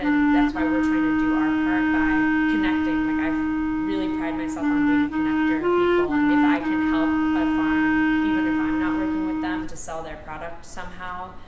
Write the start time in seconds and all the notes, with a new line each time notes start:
0.00 D4
0.52 D#4
4.59 D4
5.09 D#4
5.60 F4
6.07 D4
6.59 D#4